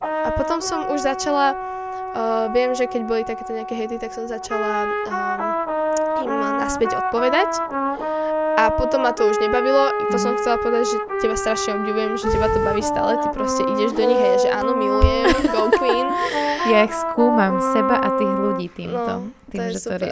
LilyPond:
\new Staff \with { instrumentName = "trombone" } { \time 4/4 \tempo 4 = 103 dis'4 fis'2.~ | fis'2.~ fis'8. gis'16~ | gis'8. fis'8 e'8 dis'4 cis'4 fis'16~ | fis'16 e'4 cis'8 dis'2 gis'16~ |
gis'2. g'4~ | g'4 a'4 d'4 c'4 | b4 c'4. e'8 f'4 | d'8 f'8 e'8 d'8 c'2 | }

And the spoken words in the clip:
A potom som už začala, uh, viem, že keď boli takéto nejaké hejty, tak som začala um, im naspäť odpovedať. A potom ma to už nebavilo. To som Mhm. chcela povedať, že teba strašne obdivujem, že teba to baví stále. Ty proste ideš do nich a je, že áno, milujem, go queen. Ja ich skúmam seba a tých ľudí týmto, No, to tým, je že to super.